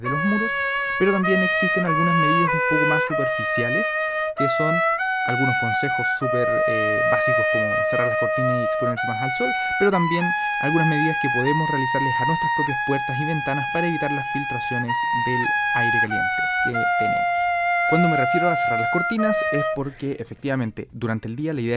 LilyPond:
\new Staff \with { instrumentName = "trumpet" } { \time 4/4 \tempo 4 = 97 cis''2 dis''4 cis''4 | b'4 dis''2 e''4 | fis''2 dis''2~ | dis''2~ dis''8 fis''4. |
b''8 gis''2 ais''4.~ | ais''8 gis''2.~ gis''8 | ais''4 gis''4 fis''4 f''4~ | f''2. dis''4 | }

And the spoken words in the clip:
de los muros, pero también existen algunas medidas un poco más superficiales que son algunos consejos súper eh, básicos como cerrar las cortinas y exponerse más al sol, pero también algunas medidas que podemos realizarles a nuestras propias puertas y ventanas para evitar las filtraciones del aire caliente que tenemos. Cuando me refiero a cerrar las cortinas es porque efectivamente durante el día la idea